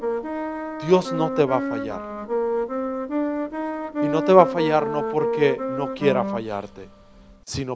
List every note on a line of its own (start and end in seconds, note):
0.00 0.21 A#3
0.22 1.03 D#4
1.03 1.44 C4
1.44 1.86 C#4
1.88 2.27 G#3
2.27 2.67 A#3
2.67 3.08 C4
3.08 3.49 D4
3.51 3.92 D#4
3.93 4.34 D4
4.35 4.55 C4
4.55 4.76 A#3
4.76 5.16 A3
5.16 5.56 A#3
5.56 5.97 C4
5.99 6.40 G3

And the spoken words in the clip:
Dios no te va a fallar. Y no te va a fallar no porque no quiera fallarte, sino